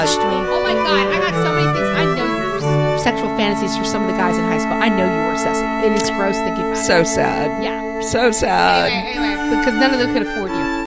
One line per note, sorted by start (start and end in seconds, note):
0.00 0.22 D4
0.00 0.87 F#4
0.00 0.44 A4
0.00 1.31 D5
0.23 0.42 C4
0.42 0.64 B3
0.42 1.08 B4
0.65 0.84 A3
0.84 1.06 G3
0.84 1.31 G4
1.08 1.29 F#3
1.08 1.29 C#5
1.29 1.51 E3
1.29 1.74 A4
1.29 2.16 D5
1.29 1.73 F#5
1.54 1.75 D3
1.73 1.92 G3
1.73 1.95 B4
1.73 2.60 E5
1.92 2.14 E3
1.92 2.16 G4
2.17 2.59 A3
2.17 2.38 E4
2.17 2.61 C#5
2.38 2.49 F#4
2.50 2.61 G4
2.59 3.03 D3
2.59 3.03 F#4
2.59 10.86 A4
2.59 3.04 D5
3.03 9.13 A3
3.03 9.11 C#4
3.03 9.11 E5
9.11 10.43 D4
9.11 10.20 F#5
10.24 10.45 G5
10.44 10.86 C#4
10.44 10.86 E4
10.44 10.86 A5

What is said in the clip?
touched me. Oh my God, I got so many things. I know you were s- sexual fantasies for some of the guys in high school. I know you were sassy. And it's gross thinking about it. So sad. Yeah. So sad. Anyway, anyway, because none of them could afford you.